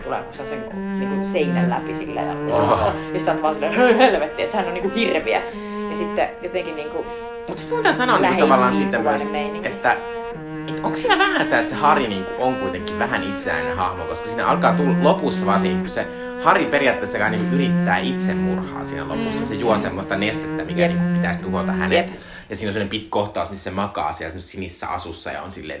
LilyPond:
\new Staff \with { instrumentName = "cello" } { \time 4/4 \tempo 4 = 87 ais8 a8 g4 f8 dis8 d4 | dis4 gis4 ais4 c'8 ais8 | gis4 ais2 dis4 | g4 gis4 ais4 dis4 |
dis'4 gis8 ais8 c'8 gis8 cis'8 b8 | ais4 f4 fis4 b4~ | b4 f4 fis4 cis4~ | cis4 dis4 f4 fis4 | }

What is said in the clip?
tulee kun sen niin kuin seinän läpi silleen, ja, ja sitten sä oot vaan silleen, "Hö, helvetti, että sehän on niin kuin hirviä. Ja sitten jotenkin niin kuin, Mutta sitten mun pitää sanoa niinku tavallaan siitä myös, meininki. että et onko siinä vähän sitä, että se Hari niinku on kuitenkin vähän itsenäinen hahmo, koska siinä alkaa tulla lopussa varsinkin, kun se Hari periaatteessa kai niinku yrittää itsemurhaa siinä lopussa. Mm, se juo mm. semmoista nestettä, mikä Jep. niinku pitäisi tuhota hänet. Jep. Ja siinä on sellainen pitkä kohtaus, missä se makaa siellä sinisessä asussa ja on silleen